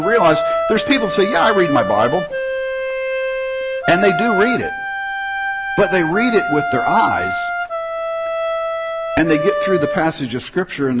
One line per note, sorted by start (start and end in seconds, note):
0.00 0.75 E5
0.75 2.29 D5
2.30 3.82 C5
3.82 4.59 F5
4.60 6.13 G5
6.13 7.66 F5
7.68 9.22 E5
9.23 10.00 D5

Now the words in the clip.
realize there's people that say, yeah, I read my Bible. And they do read it. But they read it with their eyes. And they get through the passage of Scripture and